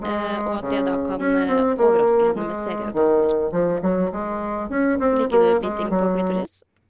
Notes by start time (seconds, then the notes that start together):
0.00 G#3
0.61 C#3
1.18 C#4
1.47 C4
1.77 A#3
2.34 G#3
2.93 D#3
3.51 F3
3.82 F#3
4.11 G#3
4.69 C#4
4.99 C4
5.31 A#3
5.62 G#3
5.89 F#3